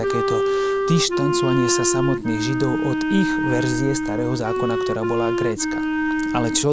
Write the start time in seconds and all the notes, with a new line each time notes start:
0.00 G4
1.08 F4
2.22 D#4
4.41 F#4
4.98 F4
5.56 D#4